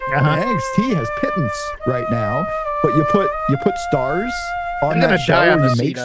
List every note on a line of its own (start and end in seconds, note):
0.00 0.88 C5
0.88 1.76 D5
1.79 2.65 D#5
2.65 3.31 D5
3.31 3.51 D#5
3.51 5.28 F5
5.32 5.74 D#5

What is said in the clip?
Uh-huh. mean, NXT has pittance right now, but you put you put stars on They're that show on the you make CW.